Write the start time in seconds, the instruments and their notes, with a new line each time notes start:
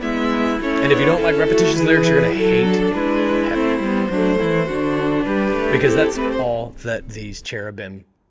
0.00 cello G#3, viola B3, violin E4 E5
0.60 cello A3, viola C#4, violin C#5
0.88 cello B3, viola D4
1.16 cello C#4, viola E4, violin A4
1.47 cello A3, violin F#4
1.75 cello E3, violin G#4 B4
2.33 cello F#3, violin A4
2.63 viola D4
2.93 cello G#3, violin E4 B4
3.50 cello A3, viola C4, violin C5
3.79 cello G3, viola B3
4.09 cello F#3, viola A3, violin D4
4.39 cello E3, violin E4
4.66 cello D3, viola D4, violin F#4
5.23 cello G3, violin G4 B4
5.52 cello A3
5.81 cello C4, viola E4, violin A4
6.13 cello A3, viola C4, violin B4
6.31 violin C5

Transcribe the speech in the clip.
And if you don't like repetitious lyrics, you're going to hate heaven. Because that's all that these cherubim